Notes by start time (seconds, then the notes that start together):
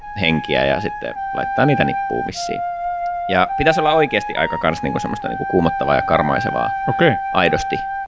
0.00 G#5
1.14 G5
2.34 F5
3.47 G5
4.04 G#5
4.34 A#5
4.64 G#5
5.21 G5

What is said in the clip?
henkiä ja sitten laittaa niitä nippuun vissiin. Ja pitäisi olla oikeasti aika kans niinku semmoista niinku kuumottavaa ja karmaisevaa. Okay. aidosti